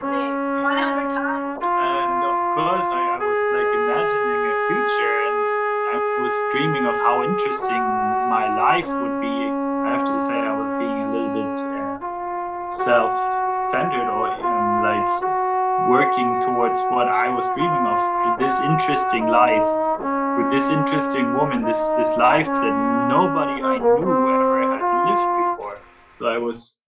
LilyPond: \new Staff \with { instrumentName = "trombone" } { \time 4/4 \tempo 4 = 75 cis'2 f'2 | gis'1~ | gis'4. fis'4. cis'4~ | cis'2. f'4 |
fis'2 f'4 fis'4~ | fis'2 f'4 fis'4 | dis'4 cis'2 dis'4 | cis'4. c'16 ais16 c'4 f'4 | }